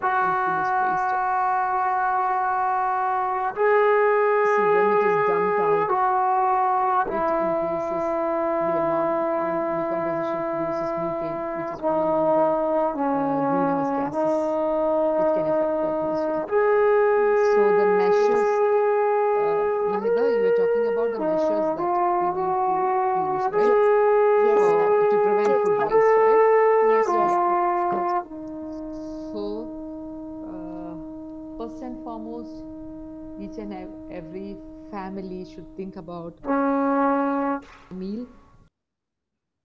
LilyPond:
\new Staff \with { instrumentName = "trombone" } { \time 4/4 \tempo 4 = 51 fis'2. gis'4~ | gis'4 fis'4 e'2~ | e'2 dis'4 cis'4 | dis'2 gis'2~ |
gis'4 ais'4 dis'8 f'8 fis'4 | gis'2 a'4 f'4 | dis'1~ | dis'2. cis'4 | }